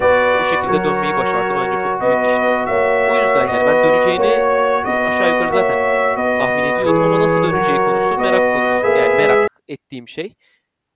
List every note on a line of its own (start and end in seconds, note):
0.00 0.66 B3
0.00 6.83 F#4
0.00 0.67 B4
0.00 0.65 D5
0.66 2.00 F#3
0.66 2.00 A#4
0.66 1.99 C#5
2.00 2.66 B3
2.00 2.66 B4
2.00 2.66 D#5
2.66 3.48 A#3
2.66 3.48 C#5
2.66 3.47 E5
3.47 4.15 B3
3.47 4.14 B4
3.47 4.13 D#5
4.14 4.83 A#3
4.14 4.81 C#5
4.14 4.84 C#5
4.84 5.49 B3
4.84 5.51 B4
4.84 5.51 D#5
5.49 6.16 A#3
5.49 6.15 C#5
5.49 6.17 E5
6.15 6.82 B3
6.15 7.48 B4
6.15 6.83 D#5
6.85 7.52 E3
6.85 7.52 G#4
6.85 8.18 C#5
7.48 8.16 F#3
7.48 8.82 F#4
7.48 8.15 A#4
8.16 8.83 B3
8.16 9.48 B4
8.16 8.83 D#5
8.82 9.17 A#3
8.82 9.48 G#4
8.82 9.48 E5
9.17 9.48 G#3